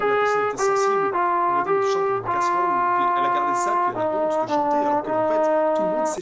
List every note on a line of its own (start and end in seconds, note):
0.00 0.55 G#4
0.58 1.13 G4
1.13 1.66 F4
1.66 2.22 G4
2.26 3.94 F4
3.94 4.48 D#4
4.48 5.04 D4
5.04 6.16 D#4